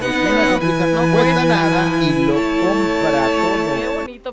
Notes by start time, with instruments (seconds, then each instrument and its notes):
0.00 cello B3, viola D#4, violin B4 F#5
0.59 cello E3, viola E4, violin G#5
2.33 cello A3, violin C#5 A5